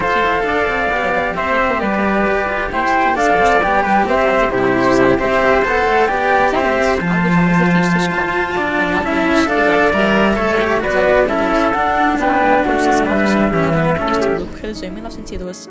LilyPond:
<<
  \new Staff \with { instrumentName = "flute" } { \time 4/4 \tempo 4 = 133 f''2. e''4 | d''2 g''4 f''4 | g''4 e''4 c''4. e''8~ | e''8 fis''4 g''4 e''4 a''8~ |
a''1~ | a''4 f''4 e''2 | d''4 e''4 fis''4 g''4 | fis''4 e''2. | }
  \new Staff \with { instrumentName = "trumpet" } { \time 4/4 c''4 d''2 c''4 | b'2 c''4 d''4~ | d''8 b'8 c''4 g'4. c''8~ | c''4. d''4 c''4.~ |
c''2. d''4 | e''4 d''2 cis''4 | b'4 a'2 b'4 | fis'4 b'4 g'8 b'8 a'8 g'8 | }
  \new Staff \with { instrumentName = "cello" } { \time 4/4 a'2 g'2~ | g'2. a'4 | g'2 e'4. g'8~ | g'8 a'4 g'2 f'8~ |
f'1 | e'4 a'4 ais'4 a'8 g'8 | fis'4 e'4 d'2~ | d'2 cis'8 b8 cis'4 | }
  \new Staff \with { instrumentName = "cello" } { \time 4/4 f'8 e'8 d'8 c'8 b4 c'4 | g4 g'8 f'8 e'4 d'8 c'8 | b8 g8 c'4 c4. c'8~ | c'8 b8 a8 b4 c'4 f8~ |
f2 f'4 d'4 | cis'4 d'4 g4 a4 | b4 cis'4 d'4 b4 | a4 g4 e4 a4 | }
>>